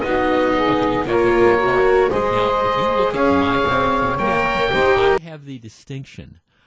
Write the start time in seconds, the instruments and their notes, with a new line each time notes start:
0.00 double bass B3, viola D#4, saxophone F#4, oboe D#5
0.54 saxophone G#4
1.06 double bass A#3, viola F4, saxophone A#4, oboe C#5
1.59 viola F#4
2.09 double bass G#3, viola G#4, saxophone C5, oboe D#5
3.12 double bass C#4, saxophone C#5, oboe F5
3.67 double bass C4
4.18 double bass A#3, viola A#4, oboe G5
4.68 double bass D#4, viola G4, saxophone C5
4.96 saxophone A#4